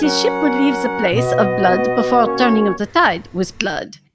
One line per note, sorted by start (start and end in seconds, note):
0.00 1.11 F#3
0.00 1.12 C#4
0.00 1.11 A#4
0.00 1.13 F#5
1.11 1.67 B2
1.11 2.22 B3
1.11 2.81 F#4
1.11 2.25 D#5
1.70 2.21 B3
2.21 2.76 A#3
2.21 2.78 C#4
2.21 2.80 C#5